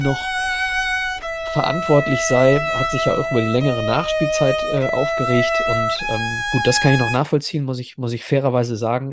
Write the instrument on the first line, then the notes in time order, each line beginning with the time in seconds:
violin
0.00 F#5
1.21 E5
3.59 D#5
4.81 E5
5.98 G#5